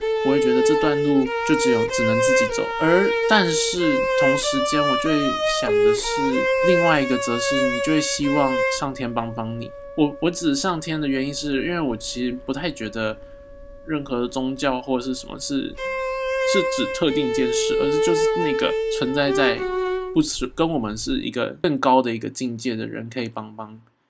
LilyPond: \new Staff \with { instrumentName = "violin" } { \time 4/4 \tempo 4 = 95 a'2 ais'4 c''4 | ais'2 c''4 d''4 | dis''4 gis'8 ais'8 c''4 cis''4~ | cis''4 c''4 cis''2~ |
cis''1~ | cis''1~ | cis''4 c''2 a'4~ | a'2~ a'8 g'8 fis'4 | }